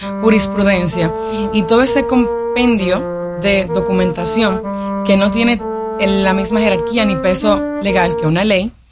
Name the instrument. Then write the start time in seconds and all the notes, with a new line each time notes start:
bassoon
0.00 G3
0.90 A3
1.85 A#3
2.77 F3
3.67 A#3
4.16 A3
4.62 G3
5.58 A3
6.48 A#3
6.95 C4
7.39 D4
7.86 A#3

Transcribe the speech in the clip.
jurisprudencia y todo ese compendio de documentación que no tiene en la misma jerarquía ni peso legal que una ley,